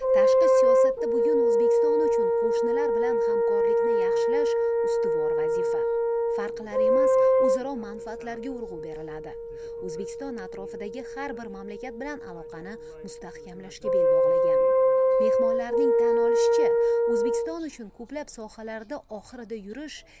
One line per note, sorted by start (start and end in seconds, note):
0.00 0.95 C5
0.97 6.68 A#4
6.71 7.62 C5
7.62 13.81 A#4
13.83 15.69 C5
15.69 17.60 A#4